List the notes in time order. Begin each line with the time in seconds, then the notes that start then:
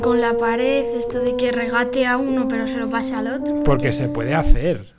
0.00 A#3
1.13 B3
2.28 C4
3.40 D4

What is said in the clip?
con la pared, esto de que regate a uno pero se lo pase al otro. Porque, se puede hacer,